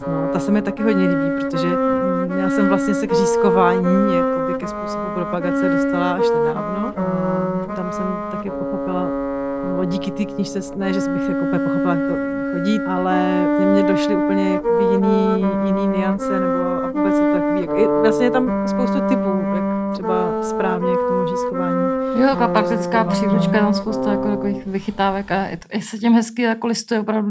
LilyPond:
\new Staff \with { instrumentName = "bassoon" } { \time 4/4 \tempo 4 = 78 cis4 cis'4 c'4 cis'4 | ais4 c'4 gis4 cis'4 | ais8 gis8 fis4 gis4 cis4~ | cis2 cis'2~ |
cis'4 d'2 ais8 a8 | g4 c'4 d'4 d4 | g2 a4 b4 | c'4 f4 g4 c4 | }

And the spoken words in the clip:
No. Ta se mi taky hodně líbí, protože mm, já jsem vlastně se k řízkování, jakoby ke způsobu propagace dostala až nedávno a tam jsem taky pochopila nebo díky té knižce, ne, že bych jako úplně pochopila, jak to chodí, ale mě došly úplně jakoby jiný, jiný niance, nebo a vůbec je to takový, jako, vlastně je tam jako spoustu typů, jak třeba správně k tomu řízkování. Jo, taková praktická příručka, no. tam spousta jako takových vychytávek a je, to, je se tím hezky jako listuje opravdu,